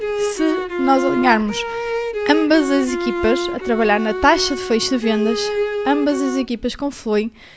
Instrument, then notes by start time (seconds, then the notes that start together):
violin
0.00 G#4
0.37 F#4
0.69 F4
1.48 A#4
2.13 G#4
2.52 F#4
2.87 F4
3.60 F#4
5.01 G#4
6.10 F#4